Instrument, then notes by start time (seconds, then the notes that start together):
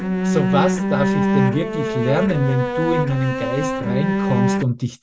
cello
0.00 F#3
0.78 G3
1.52 A3
2.31 B3
3.08 C4
3.84 G3